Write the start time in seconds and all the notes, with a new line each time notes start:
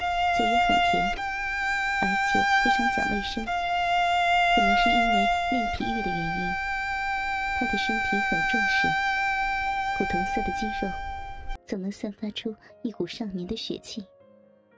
0.00 F5
1.16 G5
3.46 F5
5.80 G5